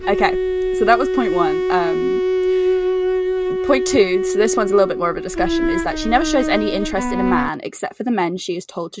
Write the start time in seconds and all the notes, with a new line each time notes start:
0.00 F#4
5.35 E4
5.86 D#4
6.95 B3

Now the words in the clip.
Okay. So that was point one. Um, point two, so this one's a little bit more of a discussion, is that she never shows any interest in a man except for the men she is told to